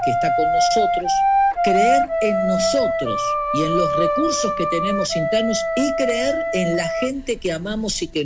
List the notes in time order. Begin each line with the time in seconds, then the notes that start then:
0.00 F5
1.03 G5
1.55 F5
2.07 E5
3.04 D5
5.08 E5